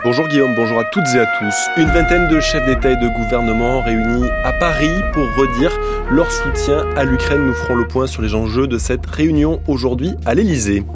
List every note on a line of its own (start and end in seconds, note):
0.00 0.93 D#5
0.95 1.41 F5
1.41 1.87 F#5
1.87 2.32 F5
2.32 2.78 D#5
2.81 4.20 F5
4.20 5.12 D#5
5.12 5.58 C#5
5.58 6.05 G#4
6.07 6.53 A#4
6.53 6.98 G#4
6.98 7.91 A#4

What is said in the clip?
Bonjour Guillaume, bonjour à toutes et à tous. Une vingtaine de chefs d'État et de gouvernement réunis à Paris pour redire leur soutien à l'Ukraine. Nous ferons le point sur les enjeux de cette réunion aujourd'hui à l'Elysée.